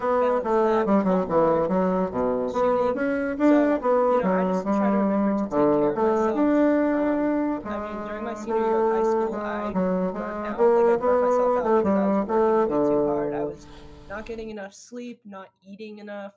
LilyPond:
\new Staff \with { instrumentName = "bassoon" } { \time 4/4 \tempo 4 = 142 b4 a4 g8 fis8 e4 | fis4 b,4 b4 cis'4 | d'4 b4 fis4 g4~ | g4 d4 a4 d'4~ |
d'2 gis2 | a2 gis4 fis4 | gis4 ais4 b4. a8 | g4 a4 d2 | }